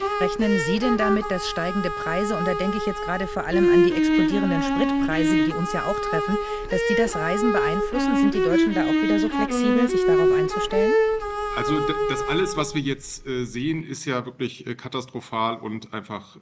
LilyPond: \new Staff \with { instrumentName = "viola" } { \time 4/4 \tempo 4 = 150 gis'4 ais'4 gis'8 g'8 gis'4~ | gis'1~ | gis'8. f'4 dis'4 cis'4~ cis'16~ | cis'8. dis'4 gis'2~ gis'16~ |
gis'8. ais'4 gis'2 cis'16~ | cis'8. fis'8 e'8 dis'4. cis'8 b16~ | b8. fis'4. gis'8 a'4~ a'16 | gis'1 | }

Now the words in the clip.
Rechnen Sie denn damit, dass steigende Preise, und da denke ich jetzt gerade vor allem an die explodierenden Spritpreise, die uns ja auch treffen, dass die das Reisen beeinflussen? Sind die Deutschen da auch wieder so flexibel, sich darauf einzustellen? Also das alles, was wir jetzt äh, sehen, ist ja wirklich äh, katastrophal und einfach